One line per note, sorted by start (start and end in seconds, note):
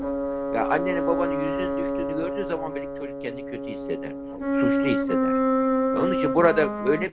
0.00 4.38 C#3
4.39 5.06 C#4
5.06 6.37 C4
6.37 7.04 G#3